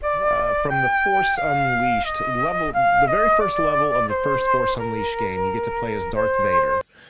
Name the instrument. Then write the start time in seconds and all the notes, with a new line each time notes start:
flute
0.02 D5
0.69 G5
1.36 F5
2.05 D#5
2.73 F5
3.07 D#5
3.40 D5
4.08 C5
4.78 A#4
6.15 C5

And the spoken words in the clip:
uh, from the Force Unleashed level. The very first level of the first Force Unleashed game, you get to play as Darth Vader,